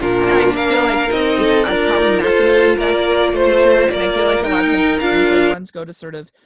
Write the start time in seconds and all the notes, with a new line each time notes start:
0.00 A#2 D4 F4 A#4
0.54 A#3 A#4 F5
1.07 C4 D#4 D#5
1.39 A4
1.64 D4 F4 A#4 D5
1.96 D#4
2.21 F4 A4 C5
2.76 A#3 A#4 D5
3.32 A3 C5
3.89 A#3 A#4 D5
4.43 D#4 G5
4.99 D4 F4 F5